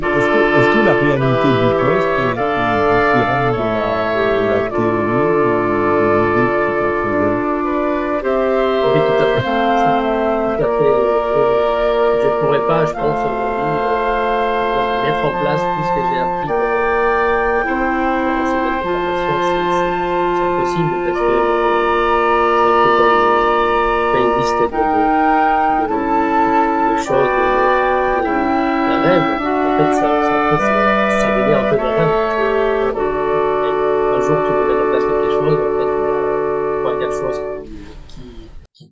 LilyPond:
<<
  \new Staff \with { instrumentName = "flute" } { \time 4/4 \tempo 4 = 51 d''4 e''4 f''4 e''4 | d''2. e''4 | f''8 e''8 d''2 f''4~ | f''4 a''4 g''2 |
a''2 ais''2~ | ais''4 g''4 a''4 g''4~ | g''4 fis''4 e''2 | d''1 | }
  \new Staff \with { instrumentName = "oboe" } { \time 4/4 a'4 b'8 cis''8 d''4 cis''4 | a'2~ a'8 b'8 c''4~ | c''4 ais'2 c''4~ | c''2 d''4 c''4~ |
c''2 d''2~ | d''4 ais'4 a'4 d''4 | e''4. d''4. cis''4 | a'1 | }
  \new Staff \with { instrumentName = "clarinet" } { \time 4/4 f'4 g'4 a'4. g'8 | f'2. g'4 | c'4 f'2.~ | f'2. e'4 |
f'1~ | f'4 dis'4 e'4 fis'4 | e'4 fis'8 a'8 b'4 a'8 g'8 | fis'1 | }
  \new Staff \with { instrumentName = "bassoon" } { \time 4/4 d4 e4 d4 a,4 | d2 d'4 c'8 ais8 | a4 ais2 a4~ | a4 f4 ais4 c'4 |
f2 ais2~ | ais4 dis'4 cis'4 b4 | cis'4 d'4 g4 a4 | d1 | }
>>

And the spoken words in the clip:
Est-ce que, est que la réalité du poste est, est, différente de la, de la théorie ou de l'idée que tu t'en faisais? Oui, tout à fait. tout à fait. Je pourrais pas, je pense aujourd'hui, euh, disons, mettre en place tout ce que j'ai appris dans, les différentes semaines des formations. C'est impossible parce que bon. Euh, c'est un peu comme euh, tu fais une liste de de de, de choses, de, de, de, rêves. En fait, c'est un, un, peu, ça devient un peu des rêves parce que bon, euh, il y a une, un jour tu veux mettre en place quelque chose, en fait, il y a euh, trois quatre choses qui qui qui